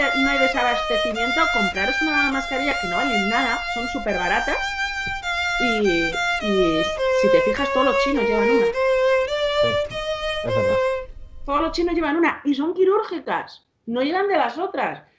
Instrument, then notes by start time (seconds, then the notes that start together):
violin
0.00 F5
0.53 D#5
1.15 F5
1.74 G5
2.31 F5
4.08 G5
5.22 F5
5.84 G5
6.12 F5
6.40 D#5
6.97 C5
7.56 C#5
8.14 A#4
8.73 C5
9.27 D5
9.90 D#5
10.47 C5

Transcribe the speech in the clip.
no hay desabastecimiento, compraros una mascarilla que no valen nada, son súper baratas. Y, y, si te fijas, todos los chinos llevan una. Sí, es verdad. Todos los chinos llevan una y son quirúrgicas, no llevan de las otras.